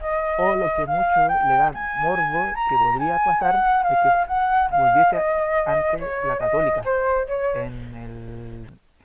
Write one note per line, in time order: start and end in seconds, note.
0.00 0.85 D#5
0.86 1.28 F5
1.28 1.70 G5
1.74 2.55 G#5
2.55 2.97 A#5
2.98 3.41 G#5
3.41 3.83 F#5
3.83 4.25 F5
4.27 4.69 F#5
4.70 5.12 F5
5.12 5.97 D#5
5.99 6.39 C#5
6.39 6.81 D#5
6.84 7.26 C5
7.26 7.69 C#5